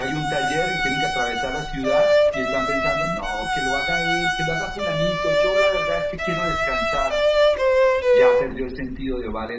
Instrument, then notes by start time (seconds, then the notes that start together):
violin
0.00 F#5
1.83 D5
2.32 E5
3.21 F#5
4.78 D5
6.18 E5
7.10 D5
7.57 C5
8.01 B4